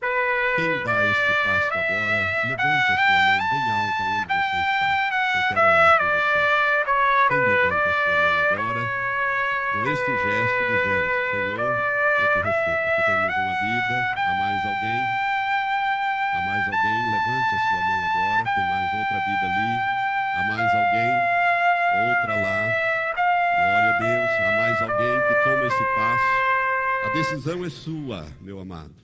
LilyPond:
\new Staff \with { instrumentName = "trumpet" } { \time 4/4 \tempo 4 = 70 b'4 d''4 e''4 fis''8 g''8 | a''4 g''4 fis''8 e''8 d''4 | cis''8 b'8 d''4 cis''4. b'8~ | b'4. d''4 e''4 fis''8~ |
fis''8 g''2. a''8~ | a''4. g''2~ g''8 | f''2 e''4 f''4 | e''4 d''4 c''2 | }